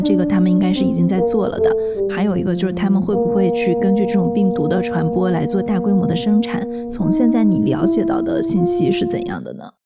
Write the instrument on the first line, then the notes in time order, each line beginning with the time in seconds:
tuba
0.00 D4
0.75 C4
1.16 A#3
1.57 A3
1.95 G3
2.30 F3
3.12 A#3
6.99 D#4
7.79 E4
8.55 F4